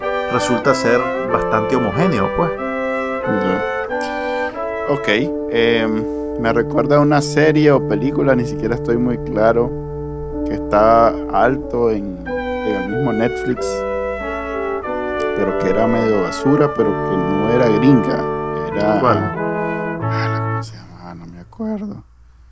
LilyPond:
<<
  \new Staff \with { instrumentName = "trumpet" } { \time 4/4 \tempo 4 = 93 g''4 e''4 d''2 | e''4 fis''4 g''4 e''4 | fis''1~ | fis''1~ |
fis''2. g''4 | fis''4 e''2 d''4 | e''4. d''2~ d''8~ | d''4 b'8 a'8 b'4 a'4 | }
  \new Staff \with { instrumentName = "horn" } { \time 4/4 d''4 c''2 b'4 | c''2 b'4 a'4~ | a'1~ | a'1~ |
a'2. b'4 | fis'4 b'4 a'8 g'8 fis'4 | b'4 a'4 fis'2~ | fis'4 e'2. | }
  \new Staff \with { instrumentName = "trombone" } { \time 4/4 g'8 d'8 e'8 f'16 g'16 a'4 g'4~ | g'4 a'4 d'4 e'4 | d'1~ | d'1~ |
d'1~ | d'2 cis'4 d'4~ | d'4 cis'4 a2~ | a4. gis16 fis16 gis4 cis'4 | }
  \new Staff \with { instrumentName = "tuba" } { \time 4/4 b4 c'4 f4 g4 | c'4 b8 a8 b4 cis'4 | d'2 d2~ | d1 |
d'2 cis'4 b4 | a4 g4 a4 b8 a8 | g4 a4 d2~ | d4 e2 a,4 | }
>>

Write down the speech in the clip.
resulta ser bastante homogéneo, pues. Ok. Em, me recuerda a una serie o película, ni siquiera estoy muy claro, que está alto en, el mismo Netflix, pero que era medio basura, pero que no era gringa. Era. ¿Cuál? ¿Cómo se llamaba? No me acuerdo.